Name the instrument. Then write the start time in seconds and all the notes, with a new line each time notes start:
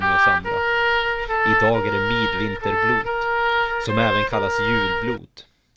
oboe
0.00 G4
0.44 A#4
1.28 A4
1.73 A#4
2.61 A4
3.05 A#4
3.87 C5
4.31 A#4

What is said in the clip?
med oss andra. Idag är det midvinterblot, som även kallas julblot.